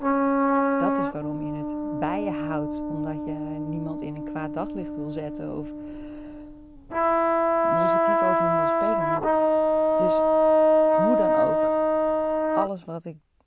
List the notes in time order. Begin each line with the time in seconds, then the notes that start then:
0.00 C#4
1.14 D4
6.91 E4
9.23 D#4